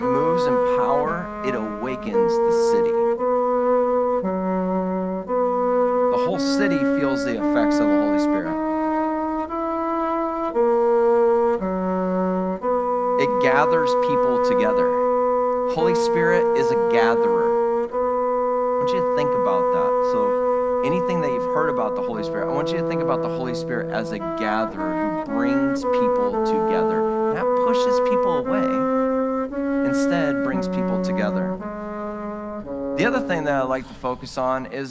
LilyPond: \new Staff \with { instrumentName = "bassoon" } { \time 4/4 \tempo 4 = 57 b4 gis4 ais4 b4 | fis4 b4 cis'4 d'4 | dis'4 e'4 ais4 fis4 | b2. ais4~ |
ais4 b2.~ | b4 e2 e'8 dis'8 | cis'8 b8 a4 b4 c'4 | cis'4 fis4 gis4 cis4 | }